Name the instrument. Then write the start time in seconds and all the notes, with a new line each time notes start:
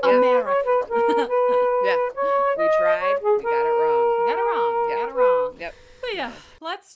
saxophone
0.00 B4
0.43 C#5
0.63 B4
0.88 A#4
1.27 B4
2.14 C#5
2.56 D#5
2.97 C#5
3.20 G#4
3.42 A#4
5.12 B4